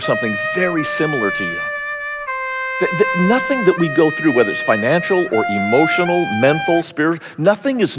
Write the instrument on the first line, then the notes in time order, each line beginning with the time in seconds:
trumpet
0.02 D#5
0.76 D5
2.26 C5
3.77 D#5
5.33 F5
6.05 G5